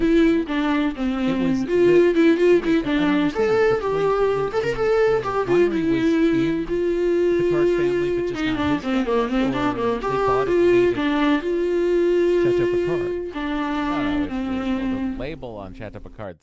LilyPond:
\new Staff \with { instrumentName = "viola" } { \time 4/4 \tempo 4 = 126 e'4 d'4 c'4. f'8~ | f'8 e'8 f'8 e'8 d'4 a'4 | g'4. a'16 ais'16 a'4 g'8 f'8 | e'2 f'2~ |
f'4. dis'8 d'8 c'8 ais8 c'8 | d'8 ais8 g'4 f'4 d'4 | f'1 | d'2 c'2 | }